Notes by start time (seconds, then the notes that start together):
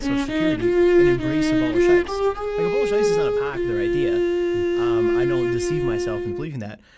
0.02 C#4
0.28 D#4
0.60 F4
1.18 D#4
1.73 F4
2.07 G4
2.35 G#4
3.53 F4